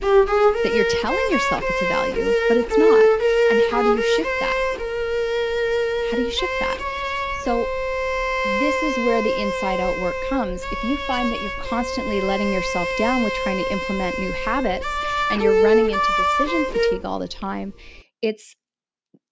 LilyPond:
\new Staff \with { instrumentName = "viola" } { \time 4/4 \tempo 4 = 113 g'8 gis'8 ais'4 c''8 cis''8 c''4 | ais'4 a'4 ais'4 gis'8 ais'8 | c''4 ais'2. | c''8. cis''4~ cis''16 c''2~ |
c''1 | cis''2 c''2~ | c''1 | d''4 a'4 d''4 c''8 ais'8 | }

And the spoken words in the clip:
That you're telling yourself it's a value, but it's not. And how do you shift that? How do you shift that? So this is where the inside out work comes. If you find that you're constantly letting yourself down with trying to implement new habits and you're running into decision fatigue all the time, it's